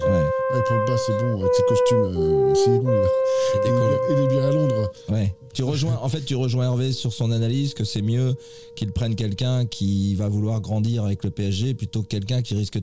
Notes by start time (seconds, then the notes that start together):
0.00 C5
1.40 B4
2.14 G4
2.84 C5
4.95 A#4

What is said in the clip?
ça. Ouais. Avec Pogba, c'est bon, avec ses costumes, euh, si bon, il, va. Et Il, est bien, il est bien à Londres. Ouais. Tu rejoins, en fait, tu rejoins Hervé sur son analyse que c'est mieux qu'il prenne quelqu'un qui va vouloir grandir avec le PSG plutôt que quelqu'un qui risque